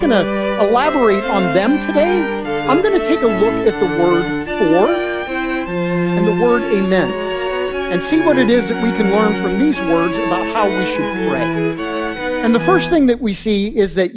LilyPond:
<<
  \new Staff \with { instrumentName = "violin" } { \time 4/4 \tempo 4 = 148 d''2 e''4 f''4 | g''2 f''4 e''4~ | e''4 fis''2 a''4 | g''2 a''2~ |
a''4 ais''2 gis''4~ | gis''4 fis''2. | gis''4 a''4 fis''4 gis''4~ | gis''4 fis''2 gis''4 | }
  \new Staff \with { instrumentName = "violin" } { \time 4/4 b'2 c''2~ | c''8. a'16 ais'4 a'8 gis'8 a'4~ | a'2. d''4~ | d''4 c''2. |
cis''1~ | cis''8 b'8 ais'2. | cis''2 b'4. a'8 | b'8 gis'8 cis''4 b'2 | }
  \new Staff \with { instrumentName = "viola" } { \time 4/4 g'2. c'4 | d'1 | cis'4 d'2 f'4~ | f'4 e'4 f'2~ |
f'4 fis'2. | f'4 cis'2. | e'2 dis'4 e'4~ | e'2 dis'4 b4 | }
  \new Staff \with { instrumentName = "cello" } { \time 4/4 g2 c'8 ais8 a4 | g2 d4 a4 | a,4 d2 d'4 | ais4 c'4 f2 |
cis'4 fis8 gis8 ais8 b8 cis'4 | cis4 fis2. | cis'4 a2 gis8 fis8 | e4 a4 b4 e4 | }
>>